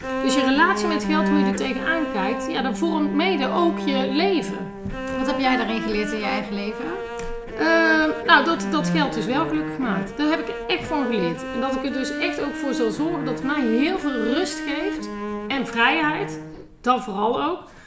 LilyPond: \new Staff \with { instrumentName = "cello" } { \time 4/4 \tempo 4 = 116 c'4 gis4 g4 c'4~ | c'4 g2.~ | g4. c'4 f'8 e'8 d'8 | c'8 ais2 a4 ais8 |
gis8 g8 f8 dis8 d8 dis8 g8 ais8~ | ais4 b4 c'4 d'4 | dis'4 dis4 dis'4 d'4 | dis'4 gis4 ais4 dis4 | }